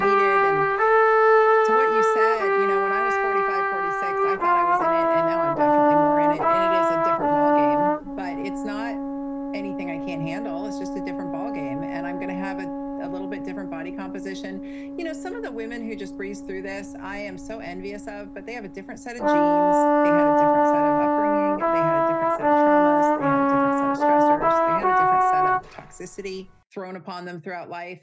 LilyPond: \new Staff \with { instrumentName = "trombone" } { \time 4/4 \tempo 4 = 75 g'4 a'2 g'4~ | g'4. f'8 e'4 d'4 | e'4 d'4 cis'2~ | cis'1~ |
cis'1~ | cis'1 | d'2. e'4 | d'4 cis'4 d'8 e'8 fis'4 | }